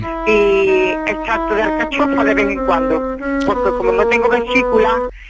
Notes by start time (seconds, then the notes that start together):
0.01 E4
0.65 D#4
1.30 E4
1.60 D#4
1.90 C#4
2.54 C4
3.19 C#4
3.53 B3
3.81 A#3
4.45 B3